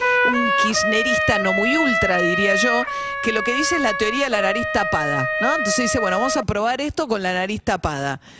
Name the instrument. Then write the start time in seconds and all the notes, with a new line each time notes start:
trumpet
0.00 B4
0.33 C#5
0.73 D#5
1.43 E5
2.12 D#5
2.86 C#5
4.31 D#5